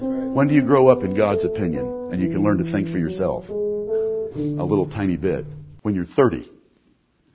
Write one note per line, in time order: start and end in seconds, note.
0.00 0.85 C4
0.85 1.28 B3
1.28 1.72 A3
1.73 2.17 B3
2.17 3.04 E3
3.04 3.47 F#3
3.48 3.87 G#3
3.87 4.30 A3
4.35 4.78 D3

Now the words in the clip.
When do you grow up in God's opinion and you can learn to think for yourself? A little tiny bit. When you're 30.